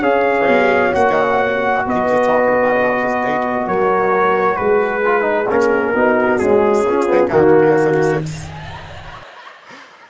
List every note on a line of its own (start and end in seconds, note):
0.00 0.47 C#4
0.00 0.92 G#4
0.00 1.82 C#5
0.00 0.93 F5
0.47 0.93 B3
0.92 1.85 A#3
0.92 5.01 F#4
0.92 1.85 F#5
1.85 3.67 B3
1.85 3.67 B4
1.85 3.67 D#5
3.67 4.58 F#3
3.67 4.58 A#4
3.67 4.56 C#5
4.56 5.50 G#3
4.56 5.94 G#4
4.56 5.47 B4
5.05 5.21 F4
5.21 5.44 D#4
5.50 5.94 A#3
5.50 5.95 C#4
5.50 6.38 A#4
5.94 6.39 B3
5.94 6.39 D#4
5.94 6.84 F#4
6.38 6.85 G#3
6.38 7.31 C#4
6.38 7.29 G#4
6.87 7.06 C#4
6.87 7.30 F4
7.06 7.29 B3
7.30 8.23 D#3
7.30 8.22 A#3
7.30 8.21 F#4
7.30 8.23 F#4